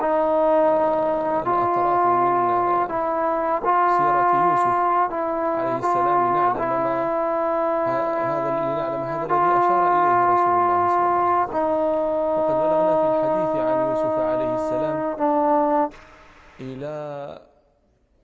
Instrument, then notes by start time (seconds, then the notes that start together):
trombone
0.00 D#4
1.44 F4
2.88 E4
3.64 F4
5.10 E4
5.82 F4
6.58 E4
9.28 F4
11.52 D#4
15.17 D4